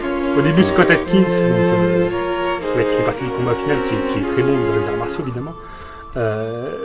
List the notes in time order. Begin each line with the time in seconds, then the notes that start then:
0.00 A#3 C#4 F4 C#5
0.53 D#4 G4
1.05 F3 F4 A4 C5
2.10 A#3 A#4 C#5
2.60 D#4 G#4 C5
3.16 C#4 F#4 A#4
3.68 C4
4.21 C#4 F4 G#4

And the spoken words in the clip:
Au début. Scott Atkins, donc euh, celui qui fait partie du combat final, qui est, qui est très bon dans les arts martiaux, évidemment. euh,